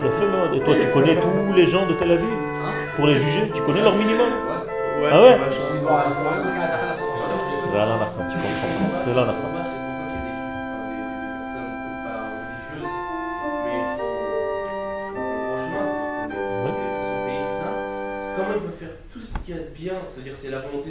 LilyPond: <<
  \new Staff \with { instrumentName = "trumpet" } { \time 4/4 \tempo 4 = 103 a'4 b'4 cis''2 | b'2 a'2 | e''2 f''4 g''4 | a''2 g''2~ |
g''1~ | g''2 a''2 | ais''2 a''2 | g''1 | }
  \new Staff \with { instrumentName = "horn" } { \time 4/4 e'2. a'4~ | a'4 gis'4 e'2 | c''2~ c''8 b'8 c''4~ | c''1~ |
c''1~ | c''2. d''4~ | d''2 dis''4 d''4 | b'1 | }
  \new Staff \with { instrumentName = "trombone" } { \time 4/4 cis'4 b4 a8 cis'8 fis'4~ | fis'4 e'8 d'8 c'2 | a'4 g'4 f'4 e'4 | f'2 e'2~ |
e'1~ | e'2 f'2 | g'2. fis'4 | d'1 | }
  \new Staff \with { instrumentName = "tuba" } { \time 4/4 a4 gis4 a8 gis8 fis8 e8 | d4 e4 a2~ | a8 b8 c'4 d'4 c'8 ais8 | a8 g8 f4 c'2~ |
c'1~ | c'2 f'8 e'8 d'8 c'8 | ais8 a8 g4 c'4 d'4 | g1 | }
>>